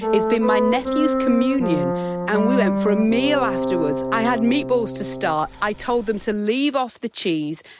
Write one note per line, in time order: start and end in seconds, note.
0.00 0.38 A3
0.40 0.78 B3
0.83 1.59 C4
1.59 2.31 F3
2.31 3.07 G3
3.07 5.34 C3